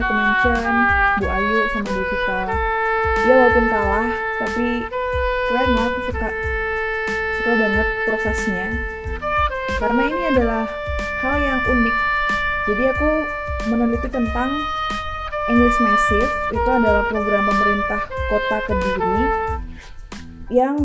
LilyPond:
\new Staff \with { instrumentName = "oboe" } { \time 4/4 \tempo 4 = 98 fis'4 g'4 cis''4 b'4 | a'1 | b'2 a'2~ | a'2. d''8 c''8 |
ais'8 c''8 d''2.~ | d''2. dis''4~ | dis''4 d''2 ais'4 | d''4. c''4 b'8 a'4 | }